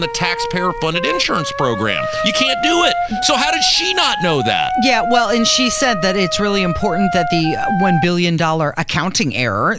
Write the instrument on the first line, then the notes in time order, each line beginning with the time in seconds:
flute
0.00 A#4
0.92 C5
1.27 C#5
1.85 D#5
2.46 F5
3.09 F#5
3.73 G#5
4.36 F#5
4.95 F5
5.25 D#5
6.79 F5
7.43 G5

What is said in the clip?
the taxpayer funded insurance program? You can't do it. So how did she not know that? Yeah, well, and she said that it's really important that the $1 billion accounting error